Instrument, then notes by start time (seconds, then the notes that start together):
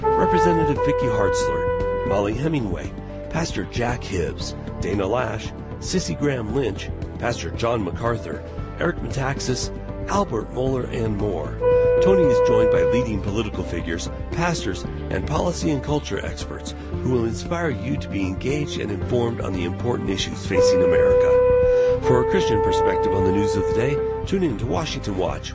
horn
0.02 A4
0.77 B4
2.27 A4
11.60 B4
13.10 A4
20.53 B4
22.03 A4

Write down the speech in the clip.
Representative Vicky Hartzler, Mollie Hemingway, Pastor Jack Hibbs, Dana Loesch, Cissie Graham Lynch, Pastor John MacArthur, Eric Metaxas, Albert Mohler, and more. Tony is joined by leading political figures, pastors, and policy and culture experts who will inspire you to be engaged and informed on the important issues facing America. For a Christian perspective on the news of the day, tune in to Washington Watch